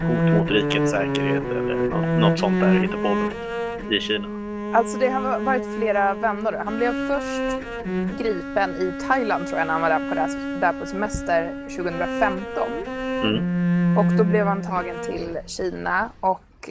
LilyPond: \new Staff \with { instrumentName = "cello" } { \time 4/4 \tempo 4 = 126 e4 d4 cis4 b,4 | e4 fis4 gis4 ais4 | gis1~ | gis2 cis'4 c'4 |
ais8 fis8 cis'2.~ | cis'1~ | cis'4 c'4 ais4 c'4 | f2. ais4 | }